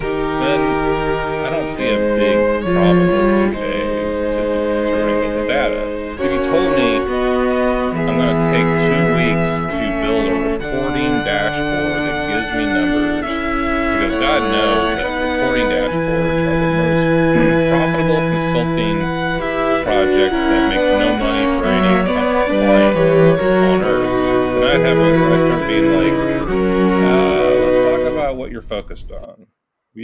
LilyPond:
<<
  \new Staff \with { instrumentName = "violin" } { \time 4/4 \tempo 4 = 68 ais'2 c''4 cis''4 | c''2. cis''4 | dis''4 e''2. | fis''2. e''4 |
fis''2 gis''2~ | gis''4. fis''8 e''8 fis''4.~ | fis''8 e''8 d''4 cis''4 b'4~ | b'2 ais'4 b'4 | }
  \new Staff \with { instrumentName = "violin" } { \time 4/4 g'2 gis'2~ | gis'2. fis'4~ | fis'4 gis'2 a'4~ | a'1 |
cis''4 b'2.~ | b'2. ais'8 b'8 | cis''4. b'4 ais'8 fis'4 | gis'8 fis'8 e'4 fis'2 | }
  \new Staff \with { instrumentName = "viola" } { \time 4/4 dis'2. f'4 | dis'2. cis'4 | b2. cis'4 | d'2. e'4~ |
e'4 dis'4 e'2~ | e'2 g'8 fis'8 e'8 d'8 | cis'8 b16 ais16 b8 d'8 g'8 fis'8 dis'4 | e'4. dis'8 cis'4 dis'4 | }
  \new Staff \with { instrumentName = "cello" } { \time 4/4 dis2 gis4 f8 g8 | gis2. ais4 | b4 e2 a4 | d2 d'4 cis'4 |
a4 b4 e2~ | e2 e'8 d'8 cis'8 b8 | ais8 fis8 b8 g8 e8 fis8 b,4 | e4 cis4 fis4 b,4 | }
>>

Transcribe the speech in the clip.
then I don't see a big problem with two days to do, to wrangle the data. If you told me I'm going to take two weeks to build a reporting dashboard that gives me numbers because God knows that reporting dashboards are the most profitable consulting project that makes no money for any comp- client on earth. Then I'd have a, I start being like, for sure. Uh, let's talk about what you're focused on.